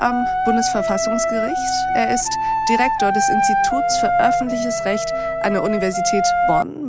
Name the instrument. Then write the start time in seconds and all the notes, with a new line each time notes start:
flute
0.00 F#5
0.74 E5
1.47 F#5
2.24 A5
2.98 G5
3.70 F5
4.45 E5
5.92 F5